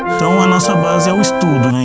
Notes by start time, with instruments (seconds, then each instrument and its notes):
0.00 tuba F3, trombone F4, trumpet F5
0.07 horn A4
0.60 tuba A#3, horn D5, trumpet G5
1.16 tuba C4, trombone E4, horn C5
1.48 horn G4
1.58 horn C5